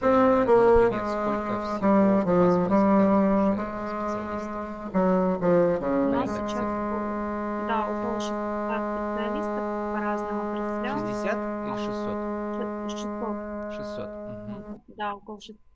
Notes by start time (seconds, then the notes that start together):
0.01 C4
0.46 A#3
0.90 G#3
1.80 G3
2.24 F3
2.69 G3
3.56 G#3
4.93 F#3
5.40 F3
5.79 C#3
6.24 G#3